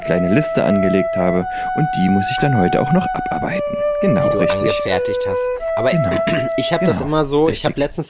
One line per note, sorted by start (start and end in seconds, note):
0.00 1.39 E5
1.39 3.48 F#5
3.49 4.88 D5
4.88 5.58 B4
5.58 6.98 E5